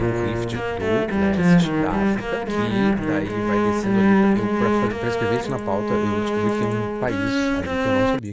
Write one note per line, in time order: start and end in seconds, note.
0.00 0.54 A#2
0.55 0.81 A#3
0.81 1.08 A3
1.10 1.37 G3
1.37 1.63 F3
1.63 1.90 D#3
1.91 2.18 G3
2.19 2.46 A#3
2.46 2.70 G#3
2.70 2.97 G3
2.98 3.25 D#3
3.28 3.83 G#3
3.83 4.36 G3
4.36 4.91 G#3
4.91 5.44 A#3
5.44 7.08 G#3
7.08 7.63 C#4
7.65 8.19 C4